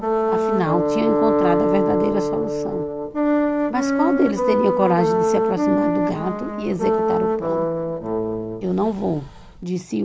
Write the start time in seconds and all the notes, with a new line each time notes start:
0.00 A3
0.63 D3
3.13 D4
3.72 C#4
4.35 B3
4.96 A3
5.55 D4
6.13 G#3
6.78 A3
7.38 E3
8.00 A2